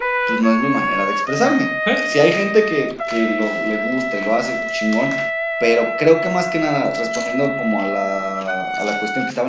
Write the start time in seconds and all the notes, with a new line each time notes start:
0.00 B4
0.42 C#5
1.25 D#5
2.98 E5
8.46 F#5